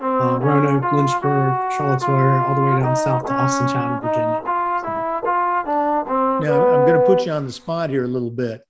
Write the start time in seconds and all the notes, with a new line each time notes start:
0.00 C4
0.42 C#4
0.82 F4
1.22 F#4
2.00 F4
2.82 D#4
3.27 C#4
4.02 D#4
4.46 F4
4.83 E4
5.25 F4
5.65 D4
6.07 C4
6.46 B3